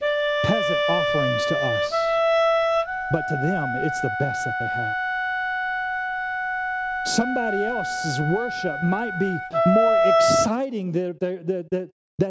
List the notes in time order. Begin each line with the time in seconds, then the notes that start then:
0.01 D5
1.90 E5
2.84 F#5
9.52 E5